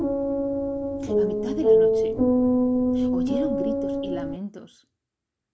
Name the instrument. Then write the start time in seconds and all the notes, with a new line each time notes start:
tuba
0.00 C#4
1.08 G#3
1.62 A3
2.18 B3
3.27 C#4